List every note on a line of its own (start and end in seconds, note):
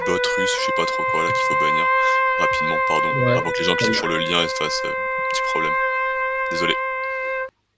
0.00 0.57 B4
0.57 3.44 C5
3.44 4.01 B4
4.04 7.49 C5